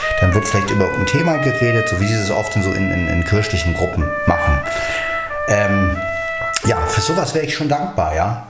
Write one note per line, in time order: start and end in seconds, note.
0.00 0.32 D#5
0.32 0.65 C#5
0.67 1.32 B4
1.32 1.98 D#5
2.00 3.98 E5
3.99 4.63 D5
4.63 5.29 E5
5.29 5.94 D5
5.94 6.60 E5
6.62 7.28 A4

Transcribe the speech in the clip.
Dann wird vielleicht über ein Thema geredet, so wie sie es oft in, so in, in, in kirchlichen Gruppen machen. Ähm, ja, für sowas wäre ich schon dankbar, ja.